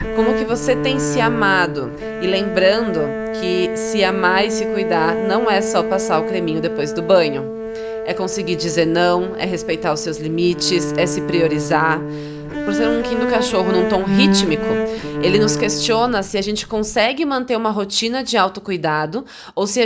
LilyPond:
\new Staff \with { instrumentName = "cello" } { \time 4/4 \tempo 4 = 120 a4 d2. | a1~ | a1~ | a1~ |
a1~ | a4 d2.~ | d4 d'4 b4 a4 | g4 a4 d2 | }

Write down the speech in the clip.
Como que você tem se amado? E lembrando que se amar e se cuidar não é só passar o creminho depois do banho. É conseguir dizer não, é respeitar os seus limites, é se priorizar por ser um Kim do cachorro num tom rítmico, ele nos questiona se a gente consegue manter uma rotina de autocuidado ou se a